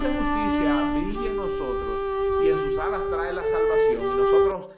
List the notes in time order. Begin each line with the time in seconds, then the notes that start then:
0.00 D4
1.14 G4
3.40 A4
3.99 G4